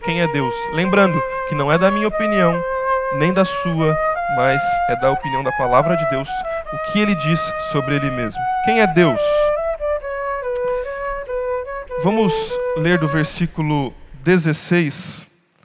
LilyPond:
\new Staff \with { instrumentName = "flute" } { \time 4/4 \tempo 4 = 144 ais'2 c''2 | cis''4 dis''4 c''2 | cis''4 dis''4 f''2 | fis''8 ais''8 gis''8 fis''8 e''4 fis''8 e''8 |
dis''1 | fis''4. e''8 d''4 e''8 d''8 | cis''4 b'4 cis''4 b'4 | cis''8 b'8 a'4 b'4 cis''4 | }